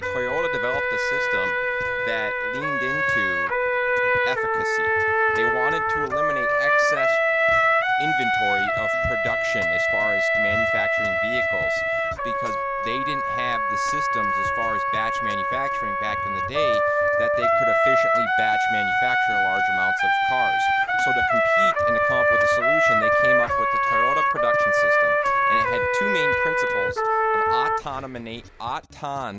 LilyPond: \new Staff \with { instrumentName = "trumpet" } { \time 4/4 \tempo 4 = 69 b'2. cis''4 | b'4 a'2 d''4 | e''4 fis''4 e''2~ | e''2 cis''2~ |
cis''2. d''4 | e''4 fis''2 g''4 | fis''8 e''8 d''4 e''8 d''8 cis''4 | d''4 cis''8 b'4. a'4 | }